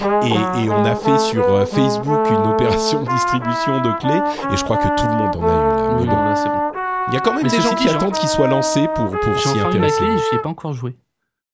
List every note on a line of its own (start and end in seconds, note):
0.00 0.31 G#3
0.32 0.66 F#3
0.67 1.01 G#3
1.03 1.35 A3
1.35 1.68 B3
1.71 2.05 G#3
2.05 3.06 A3
3.06 3.40 F4
3.40 4.02 E4
4.02 4.36 D4
4.40 4.70 C#4
4.70 5.37 D4
5.40 6.06 A3
6.06 6.73 D4
6.74 7.41 F#4
7.42 8.09 E4
8.10 9.11 D#4
9.12 9.78 G#4
9.78 10.44 A4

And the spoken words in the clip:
et, et, on a fait sur Facebook une opération de distribution de clés et je crois que tout le monde en a eu là. Oui, Mais bon. là c'est bon. Il y a quand même des gens qui attendent qu'il soit lancé pour, pour s'y intéresser. J'ai enfin ma clé, je n'y ai pas encore joué.